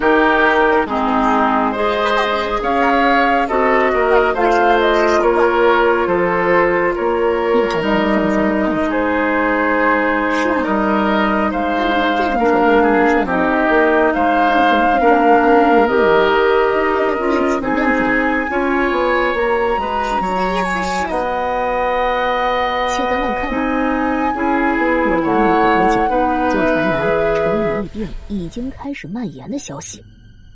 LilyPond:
<<
  \new Staff \with { instrumentName = "flute" } { \time 4/4 \tempo 4 = 69 ais'4 gis'4 dis''4 f''4 | dis''4 f''8 dis''8 cis''4 c''4 | cis''4 dis''4~ dis''16 c''4.~ c''16~ | c''16 dis''4 f''2 dis''8.~ |
dis''16 f''2 dis''4.~ dis''16~ | dis''16 gis''2 ais''4. gis''16~ | gis''16 fis''2~ fis''8. gis''4~ | gis''4 fis''4. e''4. | }
  \new Staff \with { instrumentName = "oboe" } { \time 4/4 g'4 dis'4 c''4 cis''4 | a'8 ais'8 c''4 ais'4 a'4 | ais'2~ ais'16 gis'4.~ gis'16~ | gis'16 ais'4 c''4 ais'8 gis'8 g'8.~ |
g'16 c''4 ais'2~ ais'8.~ | ais'16 gis'4 cis''4. b'8 cis''8.~ | cis''16 dis''2.~ dis''8. | gis'4 cis''4 b'2 | }
  \new Staff \with { instrumentName = "clarinet" } { \time 4/4 dis'4 c'4 gis'2 | fis'4 f'2.~ | f'4 dis'2.~ | dis'2~ dis'16 d'4 dis'8.~ |
dis'4~ dis'16 d'4 g'4. f'16~ | f'16 dis'4 f'4 fis'4.~ fis'16~ | fis'2. dis'4 | e'2 dis'4 gis'4 | }
  \new Staff \with { instrumentName = "bassoon" } { \time 4/4 dis4 gis2 cis'4 | c'8 ais8 a4 ais4 f4 | ais4 g4 gis2~ | gis16 g4 gis4 ais4 c'8 ais16~ |
ais16 gis4 ais4 dis4 dis'8 cis'16~ | cis'16 c'4 cis'8 b8 ais8 gis8 fis8.~ | fis16 b2~ b8. c'4 | cis'8 b8 a4 b4 e4 | }
>>